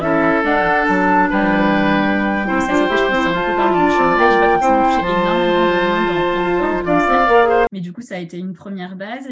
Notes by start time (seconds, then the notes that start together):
0.00 C#4 E4 A4 E5
0.43 D4 F#5
0.87 F#3 A5
1.30 G3 B4 G5
2.45 C4 E4 C5
2.68 D4 F4
2.88 E4 G4
3.10 C4 E4
3.31 F4 A5
3.57 E4
3.72 D4 D5
3.97 C4
4.17 A#3 G5
4.60 C4 E4 C5
5.00 F3 F4 A5
6.42 F4
6.60 D#4
6.85 D4 D5 F5
7.06 C4
7.26 A#3 A#4
7.43 G#4 C5